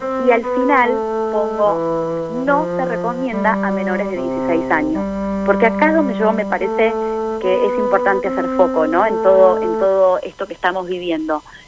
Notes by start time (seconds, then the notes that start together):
0.00 C4
0.42 B3
0.82 A3
1.64 E3
2.45 F3
3.31 G3
4.13 C3
4.93 G3
6.58 A3
7.40 B3
8.22 C4
9.03 A3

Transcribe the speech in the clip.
y al final pongo, no se recomienda a menores de 16 años, porque acá es donde yo me parece que es importante hacer foco, ¿no? En todo, en todo esto que estamos viviendo.